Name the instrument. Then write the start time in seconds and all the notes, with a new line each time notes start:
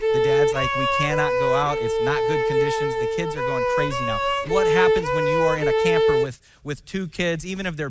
violin
0.00 A4
0.55 C#5
1.10 B4
1.68 A4
3.35 B4
3.90 C#5
4.48 A4
5.02 B4
5.60 A4